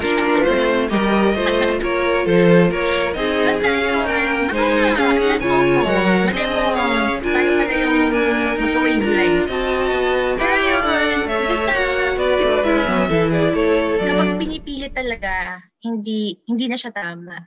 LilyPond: <<
  \new Staff \with { instrumentName = "violin" } { \time 4/4 \tempo 4 = 133 ais'4 c''4 dis''2 | cis''4 c''4 cis''4 dis''4 | f''4 g''4 gis''4 f''8 fis''8 | gis''4 fis''4 dis''4 f''4 |
gis''4 g''4 gis''4 g''4 | ais''4 a''2 g''4 | fis''4 e''4 fis''4 d''4 | e''4. d''8 cis''4 d''4 | }
  \new Staff \with { instrumentName = "violin" } { \time 4/4 f'2 ais'4 c''4 | ais'4 a'4 ais'4 gis'4~ | gis'4 ais'4 c''4 gis'4 | cis''2 dis''4 cis''4 |
ais'1~ | ais'4 dis''2 b'8 cis''8 | d''4 cis''2 b'4~ | b'4 a'8 gis'8 a'2 | }
  \new Staff \with { instrumentName = "viola" } { \time 4/4 d'4 c'4 g'4 f'4~ | f'2. dis'4 | cis'2 dis'4 cis'8 dis'8 | f'4 ais'4 gis'2 |
f'4 dis'4 ais4 dis'4 | f'4 fis'2 g'4 | a'2 fis'2 | e'8 b8 e'2 d'4 | }
  \new Staff \with { instrumentName = "cello" } { \time 4/4 ais4 a4 g4 a4 | ais4 f4 ais4 c'4 | cis'4 ais4 gis4 cis'4 | cis4 fis4 c'4 cis'4 |
d'4 dis'4 d'4 dis'4 | d'4 c'4 b4 e'4 | d'4 a4 ais4 b8 a8 | gis8 fis8 e4 a4 fis4 | }
>>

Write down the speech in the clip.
Sure. Basta yun, baka nga, chat mo ako. Mali mo, tayo pala yung magka-wavelength. Pero yun, basta siguro, kapag pinipili talaga, hindi hindi na siya tama.